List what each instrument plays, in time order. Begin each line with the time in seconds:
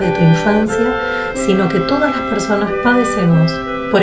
0.00 tuba G3, trombone D4, clarinet B4, oboe G5
0.67 tuba A3, trombone A4, clarinet C5, oboe F5
0.98 tuba B3
1.33 tuba C4, trombone G4, oboe E5
2.65 tuba G3, clarinet B4, oboe D5
3.28 tuba C4, clarinet C5, oboe E5
3.66 clarinet B4